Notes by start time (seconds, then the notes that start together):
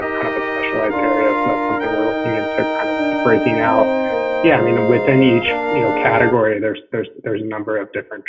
0.00 D#4 G4 A#4 D#5
0.89 D4 F4 F5
1.80 D#4 G5
2.96 D4
3.64 C4 C5
4.09 A#3
4.52 G#3 F5
5.45 A#3 D4 A#4
5.91 G#4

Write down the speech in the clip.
It's kind of a specialized area, so that's something we're looking into, kind of breaking out. Yeah, I mean, within each you know category, there's there's there's a number of different